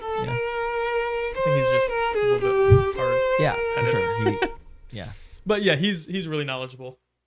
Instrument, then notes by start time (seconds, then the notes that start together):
violin
0.00 A4
0.26 A#4
1.35 C5
1.88 A#4
2.14 G#4
2.40 G4
2.96 C5
3.48 A#4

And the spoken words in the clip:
yeah, I think he's just a little bit hard. yeah, for sure. He, yeah. But yeah, he's he's really knowledgeable.